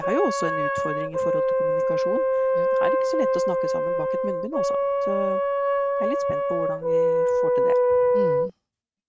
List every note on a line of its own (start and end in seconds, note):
0.00 1.12 C#5
1.13 4.52 C5
4.52 6.78 C#5
6.81 8.50 B4